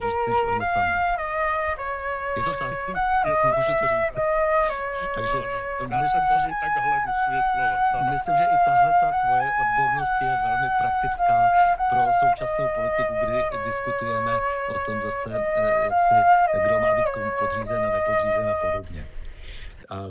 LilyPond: \new Staff \with { instrumentName = "flute" } { \time 4/4 \tempo 4 = 102 ais'4 f''4 dis''4 cis''4~ | cis''4 fis''8 dis''8 e''4 dis''4 | cis''2 fis''4 gis''4 | fis''2 f''4. fis''8 |
gis''4 fis''2 f''4 | fis''8 f''8 dis''2 cis''4~ | cis''2 dis''4 f''4 | dis''4 cis''4 dis''2 | }